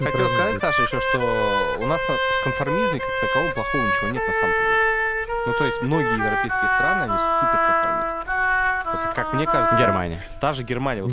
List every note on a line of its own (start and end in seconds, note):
0.00 0.59 C5
0.59 0.89 D5
0.90 1.18 C5
1.18 1.77 B4
1.80 2.65 C5
2.65 2.94 B4
2.98 3.55 C5
3.55 4.13 C#5
4.14 5.27 A4
5.27 5.86 A#4
5.92 6.18 A4
6.18 6.47 G4
6.48 7.06 F#4
7.06 8.24 E4
8.26 8.84 F#4
8.84 9.13 E4
9.15 9.44 D#4
9.44 10.03 E4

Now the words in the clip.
не Хотел сказать, будет. Саша, еще, что у нас на- в конформизме как таковом плохого ничего нет на самом-то деле. Ну, то есть многие европейские страны, они супер конформистские. Вот как мне кажется, Германия. та же Германия, вот